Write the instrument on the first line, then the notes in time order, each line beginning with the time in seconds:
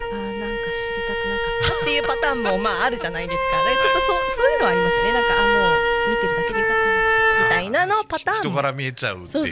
oboe
0.00 A#4
3.27 C5
4.36 A#4
6.52 A4